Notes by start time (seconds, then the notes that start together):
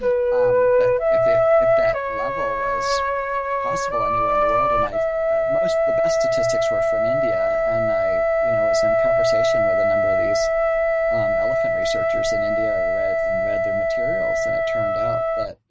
0.00 B4
0.98 E5
1.93 C#5
3.90 D5
4.91 E5